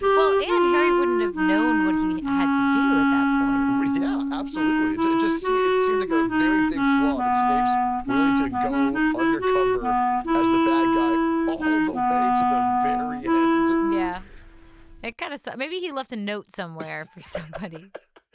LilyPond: \new Staff \with { instrumentName = "clarinet" } { \time 4/4 \tempo 4 = 136 g'4 f'2 dis'4~ | dis'4 cis'2.~ | cis'2~ cis'16 dis'4 e'8.~ | e'16 fis'4. e'8 dis'4 cis'8.~ |
cis'16 b2 cis'4 b8 cis'16~ | cis'16 dis'8 e'8 fis'4 b4 e'8.~ | e'2~ e'16 dis'8. b4~ | b2 e'2 | }